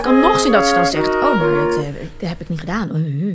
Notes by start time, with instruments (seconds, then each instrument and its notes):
0.00 bassoon C4, clarinet G#4, oboe D#5, flute G#5
0.46 bassoon C#4, oboe C#5, flute F5
0.91 bassoon D#4, clarinet F#4, oboe A#4, flute D#5
1.37 bassoon A#3, clarinet F4, flute C#5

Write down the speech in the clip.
kan nog zien dat ze dan zegt... Oh, maar dat, dat heb ik niet gedaan.